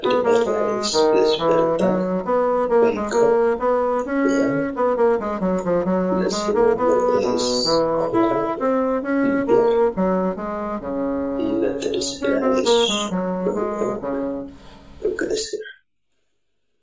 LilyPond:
\new Staff \with { instrumentName = "bassoon" } { \time 4/4 \tempo 4 = 133 b8 ais8 gis4 dis4 e4 | fis4 b4 ais8 gis8 ais4 | b4 cis'4. b8 ais8 gis8 | fis8 f8 fis4 gis8 ais8 b4 |
b,4 e4 e'4 c'4 | cis'4 ais4 fis4 gis4 | cis2. cis'8 c'8 | ais8 gis8 fis4 gis4 cis4 | }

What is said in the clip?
primera es despertar, wake up, llama. La segunda es jugar, limpiar. Y la tercera es grow o crecer.